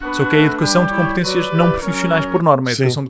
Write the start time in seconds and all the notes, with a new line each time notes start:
0.00 B3 D4 F#4 B4
0.30 A3
0.59 G3 G4
0.88 E4 C#5
1.20 F#3 F#4 B4 D5
1.49 E3 G4
1.80 F#3 C#4 A#4 C#5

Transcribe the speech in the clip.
Só que é a educação de competências não profissionais por norma, é a educação de